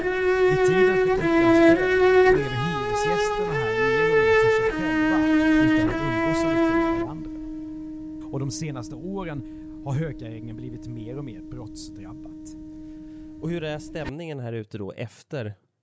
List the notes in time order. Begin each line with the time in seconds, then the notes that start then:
0.00 F#4
1.21 E4
1.75 F#4
2.35 G#4
3.52 A4
4.70 D#4
5.90 E4
7.03 D#4